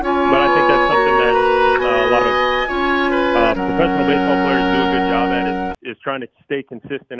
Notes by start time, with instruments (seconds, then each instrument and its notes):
0.00 bassoon C#4, clarinet F4, oboe C#5, flute G#5
0.44 bassoon B3
0.89 bassoon A#3, clarinet F#4, flute A#5
1.33 oboe B4
1.77 bassoon B3, oboe D#5, flute G#5
2.67 bassoon C#4, clarinet F4, oboe C#5
3.10 oboe B4
3.53 bassoon F#3, clarinet C#4, oboe A#4, flute F#5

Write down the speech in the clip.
but I think that's something that uh, a lot of uh, professional baseball players do a good job at is is trying to stay consistent